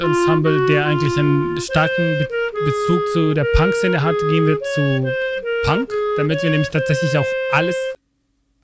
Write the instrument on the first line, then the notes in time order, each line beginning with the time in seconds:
clarinet
0.01 F4
0.42 F#4
0.82 F4
1.68 C5
2.30 A#4
2.52 G#4
3.39 A#4
4.00 G#4
4.60 C#5
5.03 C5
5.42 A#4
5.87 G#4
6.29 C#5
6.73 C5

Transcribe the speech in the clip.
Ensemble, der eigentlich einen starken Be Bezug zu der Punk-Szene hat, gehen wir zu Punk, damit wir nämlich tatsächlich auch alles,